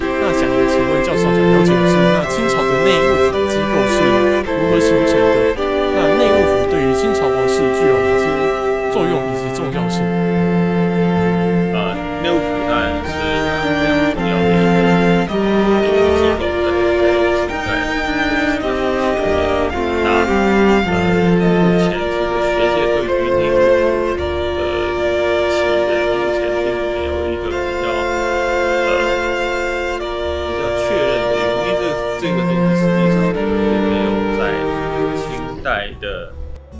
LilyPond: <<
  \new Staff \with { instrumentName = "violin" } { \time 4/4 \tempo 4 = 54 c''4. d''8 e''4 d''4 | c''4 d''4 e''2~ | e''8. f''2. g''16~ | g''8. f''4 dis''4 d''4 g''16~ |
g''8. dis''4 f''4. dis''8 d''16~ | d''8. c''4 d''2~ d''16~ | d''8. f''2~ f''16 d''4~ | d''4 c''4 ais'2 | }
  \new Staff \with { instrumentName = "violin" } { \time 4/4 g'4 a'8 b'8 c''4 b'4 | a'4 g'2.~ | g'8. a'2 ais'4~ ais'16~ | ais'8. a'4 ais'2~ ais'16~ |
ais'8. g'4 f'8 g'8 a'4 ais'16~ | ais'8. c''4 ais'2~ ais'16~ | ais'8. c''2~ c''16 ais'4~ | ais'4. a'4. g'4 | }
  \new Staff \with { instrumentName = "viola" } { \time 4/4 e'4 f'4 g'4. f'8 | e'4 d'4 c'2~ | c'2~ c'8. d'4 dis'16~ | dis'16 d'8 c'4 g'4 f'4 dis'16~ |
dis'4~ dis'16 d'8 c'4 f'4~ f'16~ | f'1~ | f'1~ | f'4.~ f'16 dis'16 d'4 dis'4 | }
  \new Staff \with { instrumentName = "cello" } { \time 4/4 c'4 f4 c4 g4 | a4 b4 c'2 | c8. f2 ais4 dis16~ | dis8. f4 g8 a8 ais4 dis'16~ |
dis'16 d'8 c'8 ais8 a8 g8 f4 ais16~ | ais8. a4 ais2~ ais16~ | ais8. a2~ a16 ais4~ | ais4 f4 g4 dis4 | }
>>